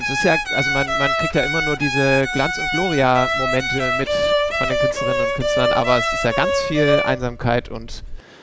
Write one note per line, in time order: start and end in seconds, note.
0.00 0.45 G#5
0.45 0.87 F#5
0.87 1.32 E5
1.33 1.79 F#5
1.80 2.22 G#5
2.22 3.13 F#5
3.14 3.59 E5
3.59 3.79 F#5
3.79 4.02 E5
4.06 4.51 D5
4.51 4.70 E5
4.70 4.92 D5
4.95 5.40 C#5
5.40 5.84 D5
5.84 6.29 E5
6.30 6.74 C#5
6.74 7.19 D5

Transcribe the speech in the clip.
es ist ja, also man, man kriegt ja immer nur diese Glanz- und Gloria-Momente mit von den Künstlerinnen und Künstlern, aber es ist ja ganz viel Einsamkeit und